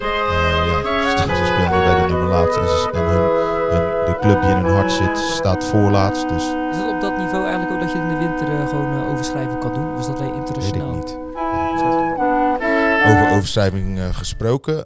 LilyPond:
<<
  \new Staff \with { instrumentName = "flute" } { \time 4/4 \tempo 4 = 143 dis''2 e''8 fis''8 gis''4 | fis''4 dis''2 e''4~ | e''2 fis''4 gis''4~ | gis''4 fis''2.~ |
fis''1~ | fis''1~ | fis''2. gis''4~ | gis''4 fis''4 e''4 fis''4 | }
  \new Staff \with { instrumentName = "oboe" } { \time 4/4 c''2 cis''4 b'4 | cis''4 b'2.~ | b'1~ | b'1~ |
b'1~ | b'1~ | b'1~ | b'2 a'2 | }
  \new Staff \with { instrumentName = "clarinet" } { \time 4/4 gis'1 | fis'4. gis'8 a'4 gis'4~ | gis'2 dis'4 e'4~ | e'4 dis'2.~ |
dis'1~ | dis'1~ | dis'2. e'4~ | e'4 d'4 e'4 d'4 | }
  \new Staff \with { instrumentName = "bassoon" } { \time 4/4 gis2 cis'4 f4 | ais4 b2 e4~ | e2 b4 e8 fis8 | gis8 e8 b2.~ |
b1~ | b1~ | b2. e'4 | e4 b4 cis'4 d'4 | }
>>